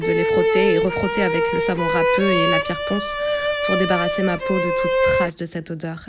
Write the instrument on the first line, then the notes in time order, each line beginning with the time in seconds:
violin
0.01 A4
0.86 A#4
1.77 B4
2.19 C#5
2.62 D5
4.39 C5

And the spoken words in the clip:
de les frotter et refrotter avec le savon râpeux et la pierre ponce pour débarrasser ma peau de toute trace de cette odeur.